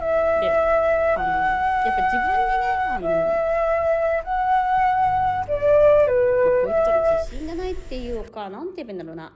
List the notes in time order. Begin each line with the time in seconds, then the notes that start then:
0.00 E5
1.16 F#5
3.01 E5
4.23 F#5
5.47 D5
6.07 B4
6.65 E5